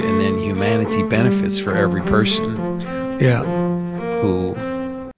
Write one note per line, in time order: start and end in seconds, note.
0.00 0.56 A3
0.56 0.84 A#3
0.87 1.12 A3
1.12 1.69 G3
1.71 2.00 F3
2.02 2.30 G3
2.30 2.56 A3
2.56 2.84 F3
2.84 3.41 C4
3.44 3.98 F3
3.98 4.55 A#3
4.55 5.11 C4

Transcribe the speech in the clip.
And then humanity benefits for every person Yeah. who